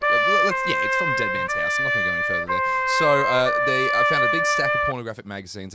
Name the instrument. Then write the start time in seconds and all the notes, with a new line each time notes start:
trumpet
0.01 D5
0.50 C5
1.48 D5
2.48 C5
3.44 D5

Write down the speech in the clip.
let's yeah, it's from Dead Man's House. I'm not going to go any further there. So uh, they I found a big stack of pornographic magazines.